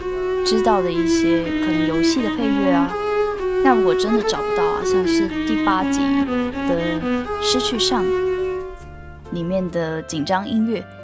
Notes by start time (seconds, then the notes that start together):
0.00 F#4
0.94 E4
1.45 D#4
1.92 E4
2.19 D#4
2.38 C#4
2.89 G#4
3.38 F#4
4.08 G#4
4.23 A4
4.34 G#4
4.81 F#4
5.04 E4
5.29 D#4
5.78 C#4
6.26 B3
6.53 C#4
6.77 D#4
7.00 B3
7.25 G#4
7.74 F#4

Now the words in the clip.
知道的一些可能游戏的配乐啊。那如果真的找不到啊，像是第八集的《失去上》。里面的紧张音乐